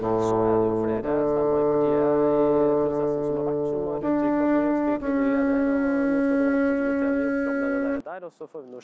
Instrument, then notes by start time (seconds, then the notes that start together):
bassoon
0.00 A2
1.01 D3
4.01 D4
5.00 C#4